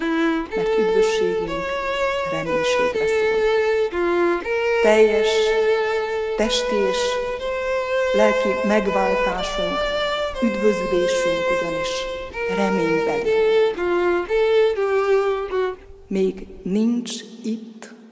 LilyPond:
\new Staff \with { instrumentName = "violin" } { \time 4/4 \tempo 4 = 122 e'4 a'2 cis''4~ | cis''4 b'4 a'2 | f'4 ais'4 a'2~ | a'4 b'2 c''4~ |
c''2 b'4 d''4~ | d''4 c''2.~ | c''4 ais'2 a'4 | f'4 a'4 g'4. fis'8 | }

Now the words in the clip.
mert üdvösségünk reménységre szól. Teljes testi és lelki megváltásunk, üdvözülésünk ugyanis reménybeli. Még nincs itt